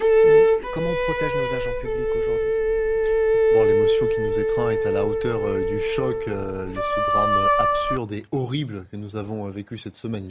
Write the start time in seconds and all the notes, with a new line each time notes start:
0.00 A4
0.62 B4
1.84 A4
6.75 D5